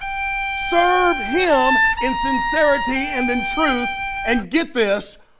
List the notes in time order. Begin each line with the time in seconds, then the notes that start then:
0.00 G5
1.48 A5
1.96 A#5
2.94 G5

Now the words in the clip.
Serve him in sincerity and in truth, and get this,